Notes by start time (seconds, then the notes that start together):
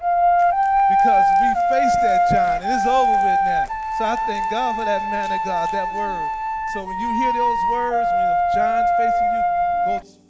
0.00 F5
0.51 G5
1.54 F5
2.62 G5
3.67 A5
6.84 A#5
7.89 F5